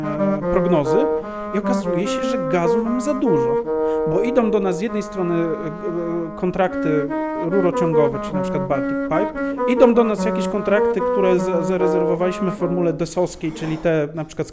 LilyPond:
\new Staff \with { instrumentName = "bassoon" } { \time 4/4 \tempo 4 = 148 gis8 g8 f4 dis4 gis4 | g8 f8 c'4. ais8 gis4 | ais4 dis2. | gis1~ |
gis8 cis'4 dis'4 cis'8 b8 ais8 | gis8 fis4 cis'4 dis'8 cis'8 b8 | ais8 gis8 fis4 gis8 ais8 b4 | fis4 dis4 gis4 cis4 | }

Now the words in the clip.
e, prognozy i okazuje się, że gazu mamy za dużo. Bo idą do nas z jednej strony e, kontrakty rurociągowe, czyli na przykład Baltic Pipe, idą do nas jakieś kontrakty, które zarezerwowaliśmy w formule desowskiej, czyli te na przykład z